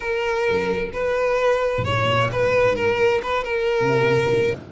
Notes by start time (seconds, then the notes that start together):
0.00 A#4
0.92 B4
1.84 C#5
2.32 B4
2.75 A#4
3.22 B4
3.44 A#4